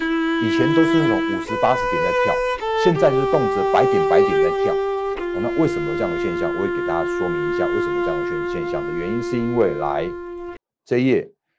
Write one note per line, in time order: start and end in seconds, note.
0.00 1.45 E4
1.47 2.58 B4
2.60 2.95 A4
2.95 5.17 G4
5.18 10.55 F4